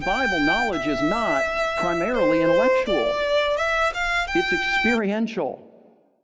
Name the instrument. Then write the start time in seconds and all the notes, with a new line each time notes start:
violin
0.00 G5
0.72 E5
2.14 C5
2.86 D5
3.57 E5
3.94 F5
4.27 G5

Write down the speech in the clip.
Bible, knowledge is not primarily intellectual, it's experiential.